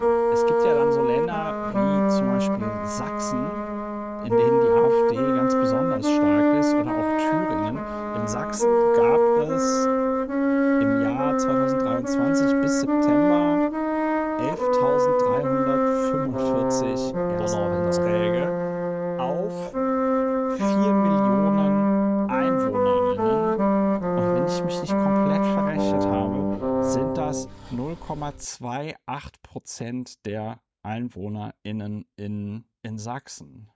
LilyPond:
\new Staff \with { instrumentName = "bassoon" } { \time 4/4 \tempo 4 = 70 ais4. gis8 g4 gis4~ | gis4 ais4 c'4 d'4 | dis'4 gis4 ais4 c'4 | cis'4 c'4 cis'4 d'4 |
dis'4 b4 c'4 c4 | f2. c'4 | g2 c'8 b8 a8 g8 | f4 g4 g,4 c4 | }